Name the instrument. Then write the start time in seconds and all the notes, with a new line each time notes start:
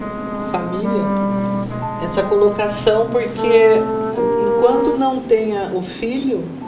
bassoon
0.00 G#3
0.82 G3
1.69 G#3
3.36 A3
4.14 A#3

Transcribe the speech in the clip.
família, essa colocação, porque enquanto não tenha o filho,